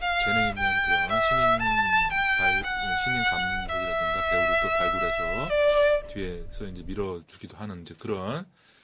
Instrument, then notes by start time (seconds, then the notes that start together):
violin
0.00 F5
0.56 G5
1.09 E5
1.59 A5
2.10 G5
2.63 F#5
3.68 E5
5.49 D5